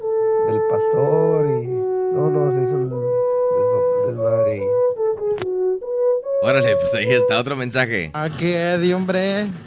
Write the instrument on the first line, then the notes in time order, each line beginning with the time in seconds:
horn
0.00 A4
1.64 F#4
2.90 B4
4.15 C#5
4.57 B4
4.96 A4
5.17 G#4
5.39 F#4
5.81 B4
6.22 C#5
7.03 B4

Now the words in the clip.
del pastor y no, no, se hizo un desma- desmadre. Órale, pues ahí está otro mensaje. Aquí, Eddie, hombre.